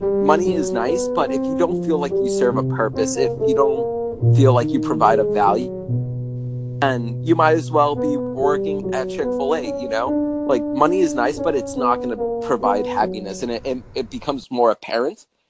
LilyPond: \new Staff \with { instrumentName = "tuba" } { \time 4/4 \tempo 4 = 143 g4 fis4 b4 c'4 | f4 g4 c4 c'8 ais8 | a4 ais4 ais,4 dis4 | gis4 fis4 b,2~ |
b,2. b4 | g4 fis4 b4 cis'4 | d'2. cis'4 | b4 ais4 b4 fis4 | }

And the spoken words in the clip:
money is nice but if you don't feel like you serve a purpose if you don't feel like you provide a value and you might as well be working at chick-fil-a you know? Like money is nice but it's not going to provide happiness and it, it, it becomes more apparent